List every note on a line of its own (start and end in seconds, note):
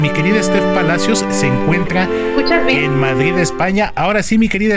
0.00 0.93 F#3
0.00 1.88 D4
0.00 0.92 A4
0.00 0.93 D5
0.93 1.85 G3
0.93 1.86 G4
0.93 1.86 B4
1.85 2.31 A3
1.85 3.73 C4
1.85 3.72 F4
1.85 2.79 A4
2.33 2.79 A#3
2.79 3.72 C4
2.79 3.72 G4